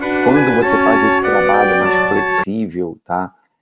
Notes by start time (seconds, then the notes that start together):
0.00 D4 F#4 B4 F#5
0.34 G#5
0.61 C#4 C#5 A5
1.22 B3 D5 F#5
1.53 G5
1.81 F#3 A5
2.14 C#5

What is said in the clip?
quando você faz esse trabalho mais flexível, tá?